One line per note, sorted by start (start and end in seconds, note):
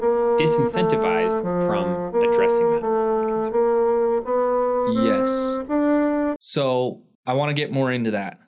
0.00 0.71 A#3
0.72 1.42 A3
1.42 2.11 F3
2.11 2.80 A#3
2.80 3.51 A3
3.51 4.21 A#3
4.24 4.93 B3
4.93 5.64 C4
5.68 6.36 D4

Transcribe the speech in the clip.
disincentivized from addressing that concern. Yes. So I want to get more into that.